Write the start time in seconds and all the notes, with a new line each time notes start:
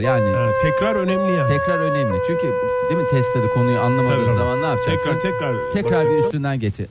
0.02 C5
1.06 C#5
2.10 B4
5.82 A#4